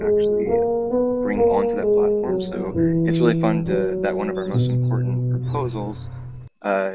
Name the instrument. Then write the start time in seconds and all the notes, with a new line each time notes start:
tuba
0.00 G#3
0.48 A#3
0.90 B3
1.36 A#3
1.81 G#3
2.26 F#3
2.74 E3
3.66 F#3
4.53 B2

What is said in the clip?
actually bring onto that platform. So it's really fun to that one of our most important proposals uh,